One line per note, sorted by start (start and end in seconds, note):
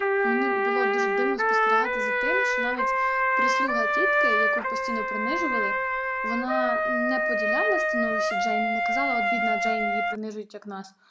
0.00 1.38 G4
1.38 1.84 A4
1.84 2.76 B4
2.78 3.67 C5
3.67 4.59 D5
4.63 6.47 C5
6.47 8.30 D#5
8.30 10.15 F5